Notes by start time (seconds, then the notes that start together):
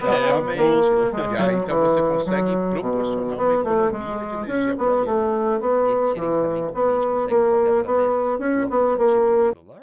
0.00 B3
0.57 A#3
1.12 G#3
1.37 F#3
1.68 E3
2.25 F#3
2.80 B2
3.37 B3
3.64 A3
3.91 G#3
4.46 C#4
4.77 B3
5.05 A3
5.60 B3
6.15 E3
6.74 B3
7.29 A#3
7.85 B3
8.38 C#4
8.69 B3
8.97 A#3